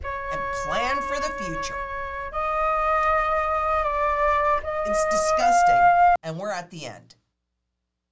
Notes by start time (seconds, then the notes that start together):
0.03 C#5
2.31 D#5
3.83 D5
4.63 D#5
5.40 F5